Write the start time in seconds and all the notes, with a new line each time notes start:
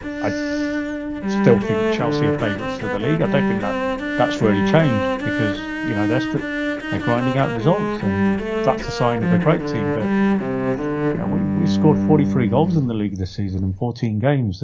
0.02 D4
1.21 G3
1.61 A3
1.99 D3
2.42 D4
2.59 C4
2.82 B3
3.00 A3
3.22 G3
3.61 C4
3.99 D4
4.40 G3
4.79 C4
5.20 D4
5.56 D#4
6.39 D4
6.80 D#4
7.00 D4
7.18 C4
7.40 A#3
7.59 G#3
8.00 G3
8.38 A3
8.82 A#3
9.21 F3
9.43 D#3
9.59 D3
9.99 G3
10.39 C3
10.77 D3
11.18 G2